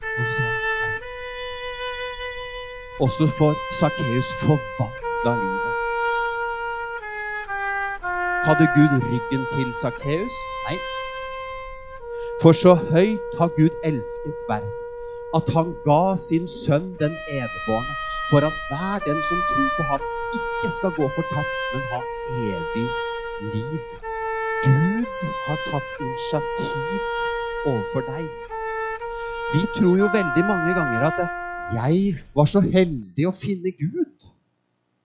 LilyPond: \new Staff \with { instrumentName = "oboe" } { \time 4/4 \tempo 4 = 60 a'4 b'2 c''4~ | c''4 ais'2 gis'8 g'8 | f'4 ais'4 c''2 | ais'1~ |
ais'4 dis''2 d''4 | ais'4 c''4 ais'2 | a'4 c''4 ais'2~ | ais'8 a'8 ais'4 f'2 | }